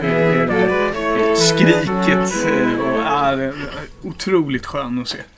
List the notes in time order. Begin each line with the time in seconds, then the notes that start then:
0.00 E3 B3 G#4 E5
0.48 F#3 F#4 A4 D5
0.68 G#3 B4
0.92 A3 E4 C#5
1.15 A4
1.37 E3 B4
1.61 D4 G#4
1.84 F#3 C#4 F#4 A4
2.29 G#3 B3 E4 B4
2.76 A3 C#5